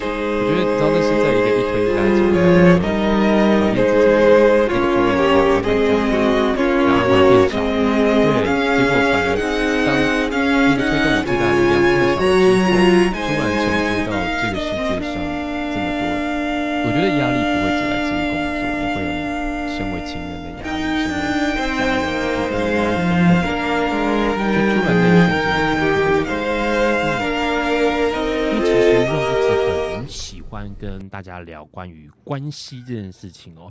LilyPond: <<
  \new Staff \with { instrumentName = "violin" } { \time 4/4 \tempo 4 = 64 c''2~ c''8 cis''8 dis''4 | c''4 cis''4 dis''4 cis''4 | dis''4 f''4 fis''4 f''8 fis''8 | gis''4 ais''4 gis''4 f''8 dis''8 |
f''1~ | f''2 g''2 | f''2 g''2 | f''2 dis''2 | }
  \new Staff \with { instrumentName = "violin" } { \time 4/4 gis'2. ais'4 | gis'4 f'8 g'8 gis'8 fis'8 f'8 cis'8 | gis'1 | cis''2 c''4 ais'4~ |
ais'1~ | ais'2. c''4~ | c''4 ais'4. gis'8 ais'8 g'8 | c''4 ais'4. a'8 ais'4 | }
  \new Staff \with { instrumentName = "viola" } { \time 4/4 dis'2 f'4 dis'4~ | dis'4 cis'4 c'4 cis'8 fis'8 | c'4 cis'4 dis'4 cis'8 dis'8 | f'4 fis'8 f'8 dis'4. d'16 c'16 |
d'1~ | d'2 dis'2~ | dis'4 d'4 dis'2~ | dis'4 d'4 dis'8 f'8 g'4 | }
  \new Staff \with { instrumentName = "cello" } { \time 4/4 gis2 g8 f8 g4 | gis4 ais4 gis4 ais4 | gis4 cis'4 c'4 cis'4 | cis4 fis4 gis4 ais4~ |
ais1~ | ais2 dis'8 d'8 c'8 ais8 | gis8 f8 ais8 gis8 g8 f8 dis4 | gis4 ais4 c'4 ais4 | }
>>